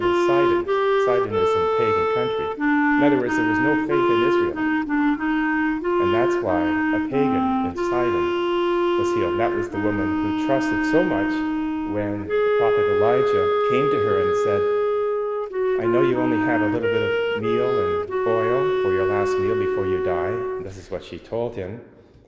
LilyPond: \new Staff \with { instrumentName = "clarinet" } { \time 4/4 \tempo 4 = 93 f'4 g'4 a'2 | d'4 dis'4 f'4 dis'8 d'8 | dis'4 f'4 dis'4 c'4 | f'2. dis'4~ |
dis'2. gis'4~ | gis'1 | fis'8 f'8 dis'4 ais'4 gis'4 | fis'1 | }